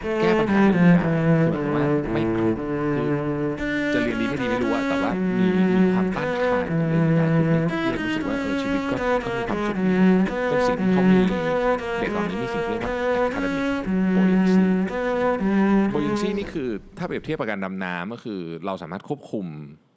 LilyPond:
\new Staff \with { instrumentName = "cello" } { \time 4/4 \tempo 4 = 117 a4 g8 f8 e4 d4 | a,4 d2 d'4 | cis'8 b8 cis'4 fis2 | b4 e2 e'8 dis'8 |
cis'4. b8 ais8 gis8 fis4 | b4 fis4 b4 ais8 gis8 | ais4 b4 cis'4 fis4~ | fis4 b4 g4 gis4 | }